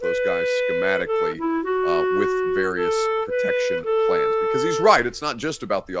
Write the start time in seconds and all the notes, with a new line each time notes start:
0.00 B4
1.06 A4
1.38 E4
1.63 F#4
2.73 A4
3.28 B4
3.83 A4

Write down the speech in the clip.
those guys schematically uh, with various protection plans. Because he's right, it's not just about the